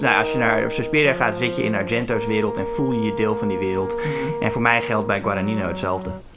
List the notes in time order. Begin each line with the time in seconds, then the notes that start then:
0.00 D#3
1.03 F3
2.07 A#3
5.21 F#3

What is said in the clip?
Nou, als je naar Suspiria gaat, zit je in Argento's wereld en voel je je deel van die wereld. En voor mij geldt bij Guadagnino hetzelfde.